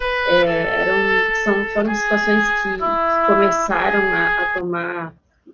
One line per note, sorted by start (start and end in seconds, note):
0.00 0.45 B4
0.45 1.84 A4
1.86 2.78 G#4
2.79 3.69 E4
3.69 4.61 G#4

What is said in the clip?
é, eram, são, foram situações que, que começaram a, a tomar